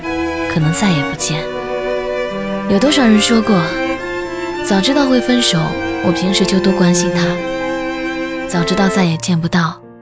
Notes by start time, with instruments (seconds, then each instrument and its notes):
0.00 cello E4, viola E4, violin B4 G#5
0.58 cello A#3, viola C#4, violin C#5 F#5
1.16 cello B3, viola F#4, violin B4 D5
2.29 cello G3, viola G4
2.83 cello C4, violin C5 E5
3.12 cello D4, violin F5
3.42 cello E4, violin G5
3.69 cello C4, viola E4
3.98 cello F4, viola F4, violin A5
4.27 cello E4
4.56 cello D4, violin D5
4.83 cello C4
5.12 cello A#3, violin G5
5.67 viola E4, violin C5
6.23 cello A3, viola F4, violin A5
6.53 cello G3
6.81 cello F3
7.36 cello C4, viola E4, violin G5
8.52 viola A4, violin E5